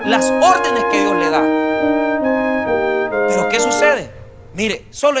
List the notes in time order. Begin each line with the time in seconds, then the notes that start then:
0.00 C4 D#4 C5 G#5
0.45 C#4 F4 A#4
0.90 D4
1.31 D#4 G5
1.79 D4
2.20 C4 C5 G#5
2.66 A#3 G4 G5
3.09 G#3 C5 F5
3.53 A#3 D4 A#4
3.74 G#4